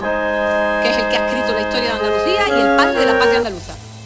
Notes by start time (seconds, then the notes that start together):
0.00 G#3 D#4 C5 G#5
1.97 G#4 D#5
2.45 C#4 C#5 F5
2.93 C4 A#4 G5
3.21 A#3